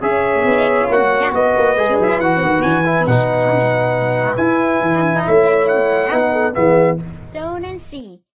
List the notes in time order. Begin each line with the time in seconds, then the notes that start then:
0.00 C#4 G#4 C#5 E5
0.44 B3
0.89 A#3 F#4 F#5
1.33 B3 B4 D#5
1.56 A#3
1.76 G#3 G#4
1.99 F#3 E5
2.19 E3 F#4 F#5
2.41 D#3
2.62 E3 G#5
2.84 E4
3.06 B2 D#4 F#5
4.36 E4 G#5
4.80 E3
5.26 A3 C#5 E5
5.67 F#5
6.10 B3 D#4 B4
6.32 A4
6.53 E3 B3 G#4 E5